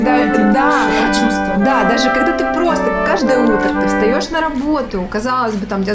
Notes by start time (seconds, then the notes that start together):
0.00 D4 A4 F#5
0.29 C4
0.53 B3 B4 G5
0.80 A3
1.04 G3
1.58 C4 G4 E5
2.65 F#3 A4 D5
2.92 A3
3.20 D3 D4 G4 C5
3.48 F#4
3.72 G3 G4 B4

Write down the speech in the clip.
да- это да, еще, прочувствовать. Да, даже когда ты просто каждое утро ты встаешь на работу, казалось бы, там тебя